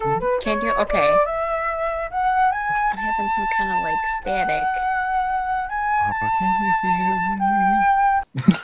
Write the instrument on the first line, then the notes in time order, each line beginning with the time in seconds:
flute
0.00 A4
0.20 B4
0.44 C#5
0.88 D5
1.25 E5
2.10 F#5
2.51 G#5
2.96 A5
4.24 F#5
5.69 G#5
6.11 A5
7.38 G5